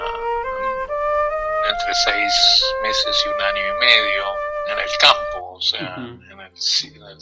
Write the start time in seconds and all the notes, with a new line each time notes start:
0.00 A#4
0.43 C5
0.87 D5
1.29 D#5
1.70 F5
2.60 C5
3.03 D5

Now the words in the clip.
entre seis meses y un año y medio en el campo, o sea, en, el,